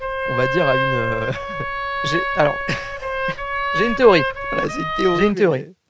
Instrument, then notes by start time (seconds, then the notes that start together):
oboe
0.00 C5
1.33 C#5
3.00 C5
3.36 C#5
4.00 C5
4.35 C#5
4.67 D#5